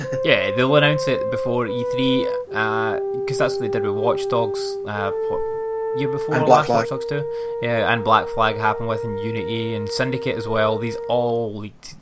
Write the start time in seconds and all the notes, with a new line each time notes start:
0.00 C5
1.63 B4
2.47 G4
4.94 A4
6.60 A#4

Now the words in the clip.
Yeah, they'll announce it before E3 because that's what they did with Watch Dogs. Uh, what year before And Black last Flag. Watch Dogs two? Yeah, and Black Flag happened with and Unity and Syndicate as well. These all leaked.